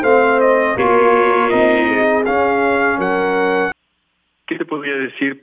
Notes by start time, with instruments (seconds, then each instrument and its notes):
0.00 tuba A3, trombone C4, horn C5, trumpet F5
0.40 trumpet D#5
0.74 tuba A#3, trombone F4, horn A#4, trumpet C#5
1.49 tuba C4, trombone D#4, trumpet D#5
1.87 horn G#4
2.25 trombone C#4, tuba C#4, trumpet F5
2.98 tuba F#3, horn A#4, trumpet F#5